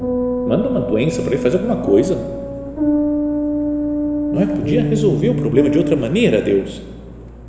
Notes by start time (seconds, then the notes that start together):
0.00 B3
1.83 C#4
2.76 D4
4.62 D3
5.53 D4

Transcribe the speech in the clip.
manda uma doença para ele, faz alguma coisa. Não é? Podia resolver o problema de outra maneira, Deus.